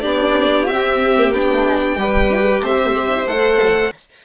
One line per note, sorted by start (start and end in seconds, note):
0.00 0.68 B3
0.00 0.66 D4
0.00 1.97 G4
0.00 0.65 D5
0.67 1.32 C4
0.67 1.31 C4
0.67 1.32 E5
1.31 1.96 B3
1.31 1.98 D4
1.31 2.65 G5
1.97 2.61 G3
1.97 3.27 G4
1.97 2.62 B4
2.61 3.26 C4
2.61 3.91 C5
2.61 3.27 E5
3.26 3.91 A3
3.26 3.91 A4
3.26 3.91 F#5